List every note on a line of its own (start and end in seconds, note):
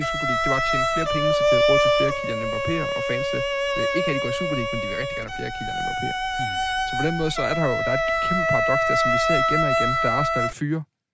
0.00 1.05 E5
1.05 2.09 D5
2.09 5.25 C#5
5.28 7.35 F#5
7.35 10.51 E5